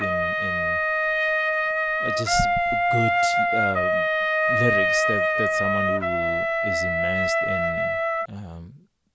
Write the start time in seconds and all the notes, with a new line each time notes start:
0.00 D#5
2.25 F5
3.75 D#5
6.01 E5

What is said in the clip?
in in uh, just good um, lyrics that that someone who is immersed in um,